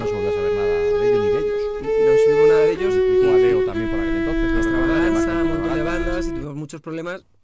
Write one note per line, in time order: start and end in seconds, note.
0.00 1.82 G#4
1.83 2.75 A4
2.76 3.68 F#4
3.73 6.44 E4